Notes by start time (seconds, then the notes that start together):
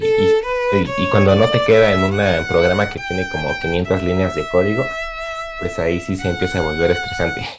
0.00 A4
0.42 B4
0.85 C#5
1.28 D5
1.71 E5
2.11 F#5
2.97 G5
3.85 E5
6.18 F#5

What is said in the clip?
y, y- y cuando no te queda en una- un programa que tiene como 500 líneas de código, pues ahí sí se empieza a volver estresante.